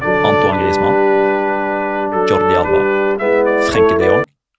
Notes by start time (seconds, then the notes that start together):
0.00 F#3 D4 A4 D5
0.52 G3 G4 B4
2.12 F#3 A4
2.63 G3 G4 B4
3.18 G#3 B3 E4 E5
3.45 D5
3.71 A3 C#5
3.98 B3 D5